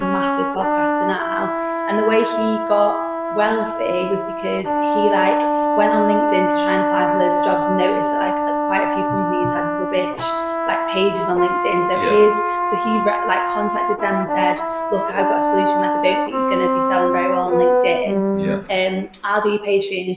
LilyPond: \new Staff \with { instrumentName = "trombone" } { \time 4/4 \tempo 4 = 103 cis'4 d'4 e'2~ | e'1 | d'1~ | d'1~ |
d'4. e'2 f'8~ | f'1 | e'8 d'8 e'4 d'2 | c'2 b4 g4 | }